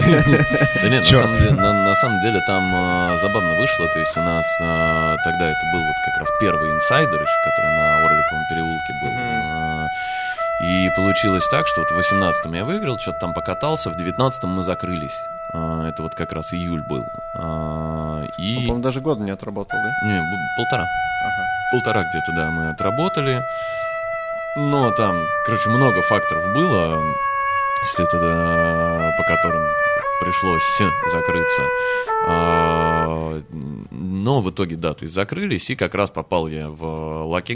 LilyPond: \new Staff \with { instrumentName = "trumpet" } { \time 4/4 \tempo 4 = 58 dis''4. e''8 fis''4 dis''4 | e''4 fis''4 d''4 e''4 | fis''2 e''4 d''4 | e''1~ |
e''2. fis''4~ | fis''2 e''2 | d''2 cis''4 d''4 | e''8 d''8 cis''4 b'4 a'4 | }